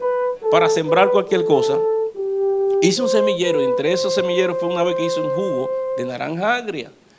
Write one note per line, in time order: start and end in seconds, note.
0.00 0.40 B4
0.42 0.84 A4
0.85 1.27 B4
1.28 2.13 A4
2.14 2.97 G4
2.97 3.39 C5
3.41 3.83 B4
3.83 6.17 C5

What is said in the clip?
para sembrar cualquier cosa. Hice un semillero y entre esos semilleros fue una vez que hice un jugo de naranja agria.